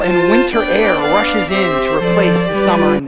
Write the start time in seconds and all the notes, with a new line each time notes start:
0.00 F4 C5 A5
0.49 B3 D4 D5 G5
1.00 F5
1.48 C4 G4 C5 E5
1.99 F3 A4 D5
2.45 G4
2.52 G3 B4
2.75 F4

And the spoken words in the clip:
and winter air rushes in to replace the summer and